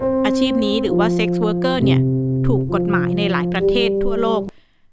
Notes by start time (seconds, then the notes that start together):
0.00 C4
0.90 F3
1.80 C3
2.68 F3
3.58 G3